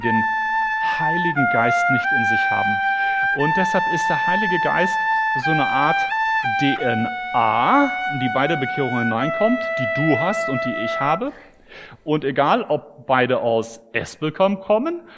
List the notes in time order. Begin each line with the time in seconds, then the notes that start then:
0.00 A5
1.35 F5
2.03 G5
3.38 A5
5.42 G5
6.10 A5
6.43 G5
6.78 F#5
9.18 E5